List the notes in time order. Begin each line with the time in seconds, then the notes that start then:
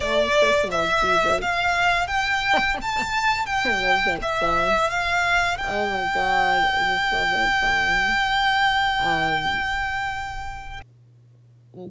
0.00 D5
0.71 E5
1.41 F5
2.07 G5
2.81 A5
3.46 G5
4.22 E5
4.90 F5
5.57 G5